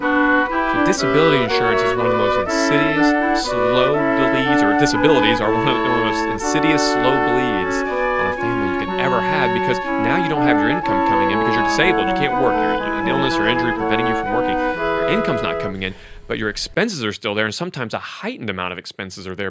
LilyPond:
<<
  \new Staff \with { instrumentName = "flute" } { \time 4/4 \tempo 4 = 122 b'2 e''4 fis''8 e''8 | d''4 e''4 fis''4 d''4 | e''4 fis''4 gis''4 a''4~ | a''4 fis''2~ fis''8 gis''8~ |
gis''2 a''2 | gis''4 fis''8 gis''8 a''4 gis''4 | fis''2 gis''2 | fis''2 e''2 | }
  \new Staff \with { instrumentName = "oboe" } { \time 4/4 fis'4 g'4 b'4 cis''4 | b'4 a'2 b'4 | a'2 b'4 cis''4~ | cis''4 a'2. |
d''4 cis''2.~ | cis''4 a'4 cis''2~ | cis''4 b'4. a'8 b'8 gis'8 | cis''4 b'2. | }
  \new Staff \with { instrumentName = "clarinet" } { \time 4/4 d'4 e'4 g'4 fis'4~ | fis'4 e'4 d'8 e'8 fis'4 | e'4 d'2 e'4~ | e'4 fis'2.~ |
fis'4 f'4 fis'2 | e'4 d'4 e'2~ | e'4 dis'4 e'2~ | e'4 dis'4 gis'2 | }
  \new Staff \with { instrumentName = "bassoon" } { \time 4/4 b4 e'8 d'8 cis'8 b8 ais4 | b4 cis'4 d'4 b4 | cis'4 d'4 b4 a4~ | a4 d'2~ d'8 cis'8 |
b4 cis'4 fis2 | cis'4 d'4 cis'8 b8 a8 gis8 | a8 fis8 b8 a8 gis8 fis8 e4 | a4 b4 e2 | }
>>